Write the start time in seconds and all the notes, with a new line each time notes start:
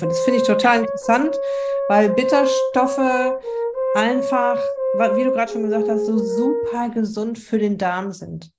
0.00 C5
0.67 C#5
1.02 C5
1.21 C#5
2.05 C5
2.72 C#5
3.06 C5
3.43 A#4
3.73 C5
4.07 C#5
4.75 C5
5.46 G#4
6.12 A#4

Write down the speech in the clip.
Das finde ich total interessant, weil Bitterstoffe einfach, wie du gerade schon gesagt hast, so super gesund für den Darm sind.